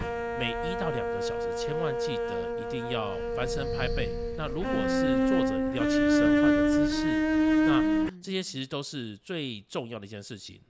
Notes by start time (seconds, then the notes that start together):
0.00 A#3
4.63 C4
5.78 D4
6.90 D#4